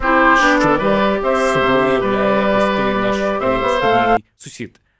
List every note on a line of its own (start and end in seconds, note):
0.00 0.38 C4
0.00 0.38 E4
0.00 0.59 G4
0.00 0.41 C5
0.38 0.79 B3
0.38 0.78 D4
0.38 1.21 D5
0.59 0.78 A4
0.78 1.19 G3
0.78 3.79 G4
0.78 1.18 B4
1.22 1.60 C4
1.22 2.00 C5
1.22 2.02 E5
1.60 2.00 C3
2.00 3.40 G3
2.00 3.40 B4
2.00 3.40 D5
3.40 3.60 C4
3.40 4.17 C5
3.40 3.80 E5
3.62 3.81 B3
3.79 4.17 A3
3.79 4.17 A4
3.79 4.17 F5